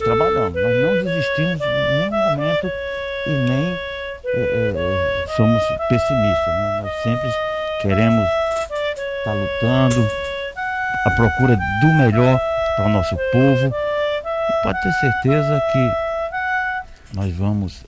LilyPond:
\new Staff \with { instrumentName = "clarinet" } { \time 4/4 \tempo 4 = 114 a'4 b'4 cis''4 d''4 | e''8 d''8 cis''2. | b'4 cis''4 dis''4 e''4~ | e''4 dis''2 e''4~ |
e''8 d''8 cis''2. | fis''2 g''4 e''4~ | e''4 c''4 d''4 e''4 | fis''4 e''2 fis''4 | }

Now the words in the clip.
trabalhamos, nós não desistimos em nenhum momento e nem é, é, somos pessimistas. Né? Nós sempre queremos estar tá lutando à procura do melhor para o nosso povo e pode ter certeza que nós vamos